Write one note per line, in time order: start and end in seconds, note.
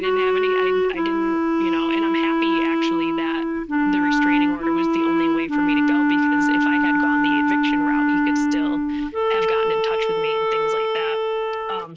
0.00 0.91 F#4
0.93 3.66 E4
3.67 4.58 D4
4.58 5.47 E4
5.47 9.10 D4
9.12 11.84 A4